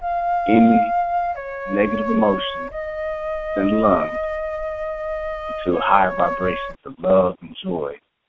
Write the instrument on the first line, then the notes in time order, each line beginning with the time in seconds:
flute
0.00 F5
1.35 C#5
2.70 D#5
5.70 C#5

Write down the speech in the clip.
any negative emotion the lungs into higher vibrations of love and joy,